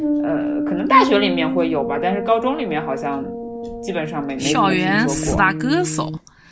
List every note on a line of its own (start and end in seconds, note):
0.00 0.88 D4
0.88 1.74 C4
1.74 4.39 A#3
4.41 6.17 D#3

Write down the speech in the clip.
呃，可能大学里面会有吧，但是高中里面好像基本上没没校园四大。歌手，